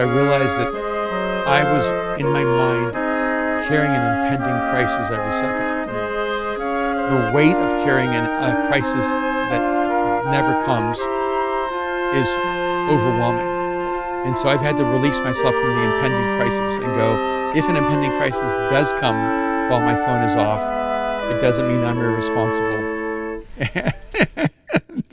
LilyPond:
<<
  \new Staff \with { instrumentName = "flute" } { \time 4/4 \tempo 4 = 82 f''4 dis''4 f''8 dis''8 cis''4 | dis''4 f''4 dis''2~ | dis''4 f''2 g''4 | gis''4 f''4 g''8 gis''8 ais''4 |
a''1~ | a''4 ais''2 a''4~ | a''4 g''2 fis''4 | e''4 d''4 cis''2 | }
  \new Staff \with { instrumentName = "oboe" } { \time 4/4 cis''4 c''2 ais'4 | gis'2 g'4 gis'4 | c''4 cis''8 c''8 ais'2 | c''4. ais'4. c''4~ |
c''1 | d''2. dis''4 | d''8 c''8 b'4 a'2 | b'2 a'2 | }
  \new Staff \with { instrumentName = "clarinet" } { \time 4/4 gis'2 a'4 f'4 | dis'4 cis'4 ais4 c'8 dis'8 | gis'2 f'4 dis'4~ | dis'4 f'4 dis'8 f'8 g'4 |
f'1~ | f'4 g'2. | fis'4 g'4 e'4 d'4 | b4 e'2. | }
  \new Staff \with { instrumentName = "bassoon" } { \time 4/4 cis'4 gis8 fis8 f4 ais4 | c'4 cis'2 c'4 | gis4 cis'4 d'4 dis'8 d'8 | c'4 d'4 dis'4 e'4 |
f'4 f2 f'8 e'8 | d'8 c'8 ais8 a8 g4 c'4 | d'4 e'4 cis'4 d'4 | gis2 a2 | }
>>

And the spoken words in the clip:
i realized that i was in my mind carrying an impending crisis every second the weight of carrying an, a crisis that never comes is overwhelming. And so I've had to release myself from the impending crisis and go, if an impending crisis does come while my phone is off, it doesn't mean I'm irresponsible. And,